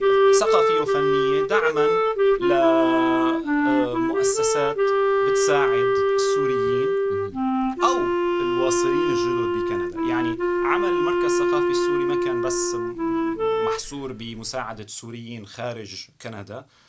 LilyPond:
\new Staff \with { instrumentName = "clarinet" } { \time 4/4 \tempo 4 = 139 g'4 a'4 g'4. a'16 ais'16 | a'4 g'8 f'8 e'2 | d'4 e'8 g'8 a'4 g'4~ | g'1~ |
g'4 c'4 f'2~ | f'2. e'4 | f'1~ | f'2 e'4 a'4 | }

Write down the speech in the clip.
ثقافية وفنية دعما لمؤسسات بتساعد السوريين أو الواصلين الجدد بكندا. يعني عمل المركز الثقافي السوري ما كان بس محصور بمساعدة السوريين خارج كندا.